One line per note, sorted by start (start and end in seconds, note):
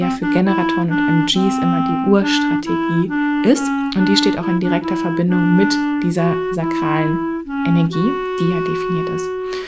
0.00 0.19 C4
0.20 0.42 D4
0.43 0.86 E4
0.86 1.30 D4
1.32 2.19 C4
2.19 2.63 D4
2.63 3.06 E4
3.06 3.50 D4
3.51 3.94 C#4
3.95 4.38 D4
4.39 4.60 E4
4.60 4.80 D4
4.80 5.24 E4
5.27 6.14 D4
6.14 6.58 F#4
6.58 7.44 E4
7.44 7.88 C#4
7.89 9.64 F#4